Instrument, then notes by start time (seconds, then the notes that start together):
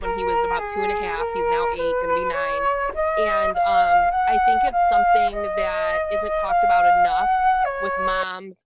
flute
0.02 A#4
0.58 G#4
1.17 A#4
1.77 B4
2.33 C#5
2.94 D#5
3.53 F5
4.10 F#5
4.72 F5
5.32 D#5
6.47 F5
7.06 F#5
7.64 C#5